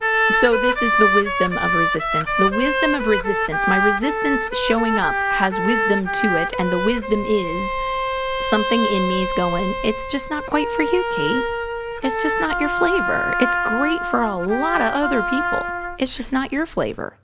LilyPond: \new Staff \with { instrumentName = "oboe" } { \time 4/4 \tempo 4 = 120 a'4 b'8 d''4 cis''8 d''4 | e''8 d''8 c''4 b'8 a'8 g'4 | a'4 b'8 a'8 g'4 a'4 | g'4 b'4 c''2~ |
c''1~ | c''4 ais'2. | a'4 f'2.~ | f'4 g'4 f'2 | }